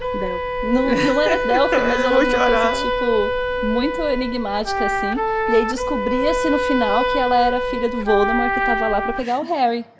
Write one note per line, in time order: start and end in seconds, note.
0.00 4.62 B4
4.64 5.15 G4
5.15 5.73 A4
5.76 8.05 B4
8.05 9.20 G4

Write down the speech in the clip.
Del. Não, não era Delphi, mas era uma coisa tipo muito enigmática, assim. E aí descobria-se no final que ela era filha do Voldemort que tava lá para pegar o Harry.